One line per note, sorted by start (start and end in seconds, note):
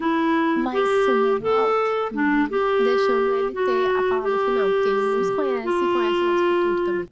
0.00 0.68 E4
0.72 1.41 G4
1.41 2.11 A4
2.13 2.48 D4
2.49 3.52 G4
3.52 4.21 F#4
4.21 5.62 G4
5.63 7.04 F4